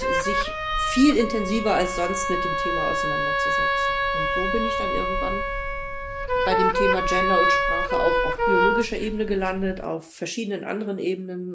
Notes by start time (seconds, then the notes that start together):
0.00 C5
0.23 C#5
0.44 D#5
1.18 C#5
6.28 B4
6.49 A4
6.73 B4
6.96 C#5
7.89 B4
8.38 A#4